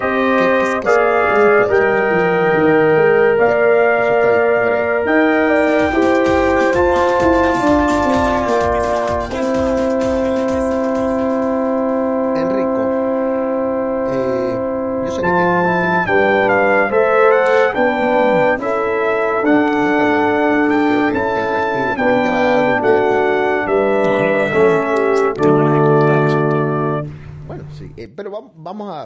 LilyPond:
<<
  \new Staff \with { instrumentName = "trumpet" } { \time 4/4 \tempo 4 = 71 dis''4 f''4 g''2 | f''2 g''2 | a''2 g''2~ | g''1~ |
g''2 a''4 g''8 f''8 | e''8 fis''8 g''4 e''4 fis''4~ | fis''8 g''8 a''4 g''4 fis''4 | e''2 d''2 | }
  \new Staff \with { instrumentName = "horn" } { \time 4/4 c''4 d''4 dis''2 | d''2 dis''8 d''8 c''4~ | c''4 d''2 c''4~ | c''1~ |
c''2. b'4 | c''4 b'4 a'2~ | a'2 b'4 fis'4 | b'4 a'8 g'8 fis'2 | }
  \new Staff \with { instrumentName = "trombone" } { \time 4/4 g'4 gis'4 ais'2~ | ais'2. g'4 | f'2. e'4~ | e'1~ |
e'2 f'8 e'8 d'4 | a'4 d'4 e'4 d'4~ | d'4 e'4 d'2~ | d'4 cis'4 a2 | }
  \new Staff \with { instrumentName = "tuba" } { \time 4/4 c'4 ais8 gis8 g8 f8 dis8 gis8 | ais2 dis'4 e'4 | f'8 e'8 d'8 c'8 ais4 c'4~ | c'1~ |
c'2 f4 g4 | a4 b4 cis'4 d'4~ | d'4 cis'4 b4 a4 | g4 a4 d2 | }
>>